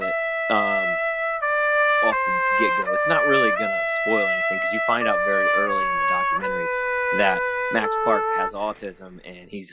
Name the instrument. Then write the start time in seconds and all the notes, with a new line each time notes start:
trumpet
0.00 E5
1.41 D5
2.12 C5
2.85 D5
3.56 E5
5.00 D5
5.68 C#5
6.42 B4
7.81 A4